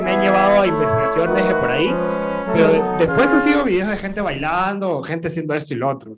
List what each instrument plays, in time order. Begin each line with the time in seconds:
0.00 bassoon E3, clarinet B3, oboe G#4, flute E5
0.62 clarinet A3, bassoon A3, oboe E4, flute C#5
1.24 bassoon D#3, oboe F#4, flute B4
1.83 bassoon F3, clarinet G#3, oboe C#4
2.44 bassoon F#3, clarinet A3, flute A4
2.73 clarinet B3, oboe D#4
3.03 bassoon C#3, clarinet C#4, oboe F4, flute G#4